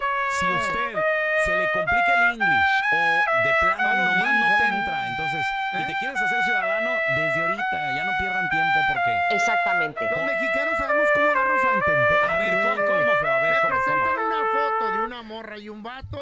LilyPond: \new Staff \with { instrumentName = "trumpet" } { \time 4/4 \tempo 4 = 127 cis''2 dis''2 | f''4 g''4 gis''4 e''4 | fis''4 gis''4 g''2~ | g''4 fis''4 e''2 |
fis''2 g''4 f''4~ | f''4 e''2 d''4 | c''4 d''4 e''4 d''4 | e''4 c''4 a'2 | }